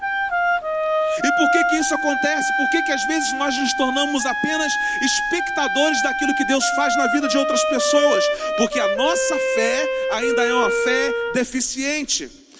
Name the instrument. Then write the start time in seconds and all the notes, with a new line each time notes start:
clarinet
0.00 G5
0.29 F5
0.61 D#5
1.19 F5
1.78 G5
4.17 G#5
5.37 G5
6.59 F5
7.20 D#5
7.76 D5
8.38 D#5
8.70 D5
8.96 C5
10.18 A#4